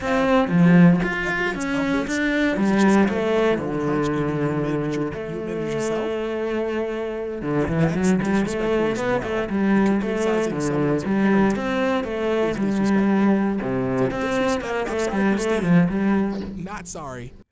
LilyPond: \new Staff \with { instrumentName = "cello" } { \time 4/4 \tempo 4 = 117 c'4 f4 f'4 cis'4 | d'4 g4 a4 d4~ | d2 a2~ | a2~ a8 d8 e8 fis8 |
g8 a4 b8 a8 g4 a8~ | a8 d4 g4 c'4 a8~ | a8 g2 c4 c'8~ | c'8 ais8 a8 g8 a8 f8 g4 | }